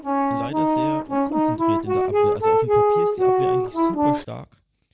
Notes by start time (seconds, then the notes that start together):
0.00 C#4
0.50 D#4
1.06 C#4
1.29 D#4
1.56 E4
1.84 F#4
2.09 G#4
2.40 A4
2.65 G#4
3.14 F#4
3.71 E4
3.94 D4